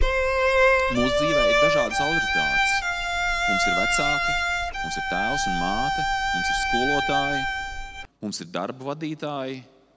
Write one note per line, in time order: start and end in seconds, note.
0.01 0.94 C5
0.94 1.89 D5
1.90 2.81 G5
2.81 4.70 F5
4.73 8.04 G5